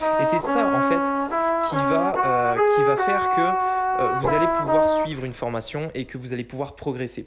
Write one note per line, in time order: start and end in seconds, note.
0.00 0.42 D#4
0.45 1.30 C#4
1.30 1.72 E4
1.72 2.14 C#4
2.15 2.56 F#4
2.56 2.97 G#4
2.97 4.24 F#4
4.26 4.67 E4
4.67 5.09 D#4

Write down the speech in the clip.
Et c'est ça, en fait, qui va, qui va faire que euh, vous allez pouvoir suivre une formation et que vous allez pouvoir progresser.